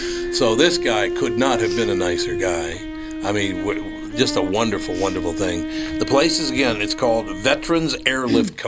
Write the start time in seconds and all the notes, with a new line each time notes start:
0.00 F4
2.74 D#4
4.11 D4
4.55 D#4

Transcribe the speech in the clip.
so this guy could not have been a nicer guy. I mean, just a wonderful, wonderful thing. The place is again, it's called Veterans Airlift mm-hmm.